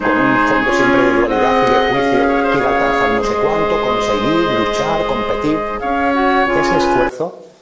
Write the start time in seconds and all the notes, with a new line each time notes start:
0.00 G#3 D#4 G#4 C5
0.61 C#4 F4 C#5
1.26 C4 G#4 D#5 F#5
1.93 C#4 F5
2.27 C#5
2.43 C5
2.58 C#3 C#5
3.21 G#3 C5 D#5
5.80 C#4 C#5 F5
6.13 F#4 F#5
6.45 C#3 F4 G#5
6.78 B4